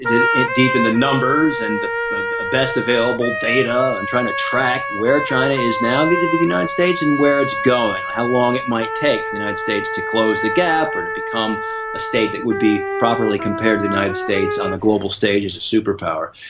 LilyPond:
\new Staff \with { instrumentName = "trumpet" } { \time 4/4 \tempo 4 = 130 ais'4 c''4 ais'2~ | ais'2. dis''4 | cis''2. c''8 ais'8 | c''2 cis''2~ |
cis''2. a'4~ | a'1~ | a'2. g'4~ | g'4 e'4. fis'8 gis'4 | }